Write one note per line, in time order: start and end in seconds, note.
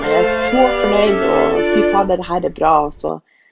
0.00 0.50 A3
0.00 0.53 A4
0.00 0.51 C5
0.00 1.03 F5
0.50 1.02 B3
0.50 1.53 G4
0.50 1.02 D5
1.04 1.55 C#4
1.04 2.09 A4
1.04 1.55 E5
1.53 2.07 D4
1.53 2.04 F4
1.53 2.06 D5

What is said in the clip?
man er så fornøyd og fy fader, det her er bra. Og så,